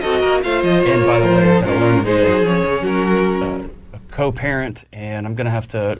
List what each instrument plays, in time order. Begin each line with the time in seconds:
0.00 cello C4, viola F#4, violin A4 D#5
0.20 cello A#3, violin A#4
0.43 cello A3, viola F4, violin C5 F5
0.63 cello F3, violin D#5
0.82 cello A#3, violin C#5
1.05 violin A#4
1.22 cello F3, violin C5
1.43 violin A4
1.55 viola D#4
1.63 cello A#2, viola C#4, violin F4 A#4
2.03 cello G#3, viola D#4, violin G#4 C5
2.26 cello F#3
2.42 cello F3, viola C#4, violin C#5
2.64 cello C#3
2.80 cello F#3, violin F#4 A#4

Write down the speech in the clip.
Um, and by the way, I've got to learn to be a a, a co-parent, and I'm going to have to.